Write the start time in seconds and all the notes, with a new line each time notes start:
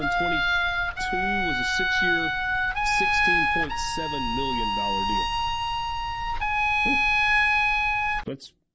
0.00 F5
0.95 F#5
2.74 G#5
3.69 A#5
6.40 G#5